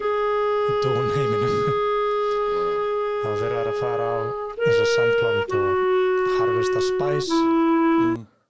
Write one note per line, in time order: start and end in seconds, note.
0.00 4.55 G#4
4.56 5.47 A#4
5.48 7.26 F#4
7.26 8.16 E4